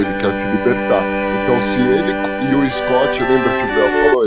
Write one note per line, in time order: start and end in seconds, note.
0.00 2.68 G3
0.00 2.70 D4
0.00 2.68 B4
0.00 3.19 G5
2.68 3.18 B3
2.68 3.68 G4
2.68 3.16 D5
3.16 3.68 C4
3.16 3.65 E5
3.16 4.15 A5
3.68 4.15 D4
3.68 4.15 F#4
3.68 3.92 D5
3.92 4.15 A4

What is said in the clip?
ele quer se libertar. Então se ele e o Scott, lembra que o Bel falou,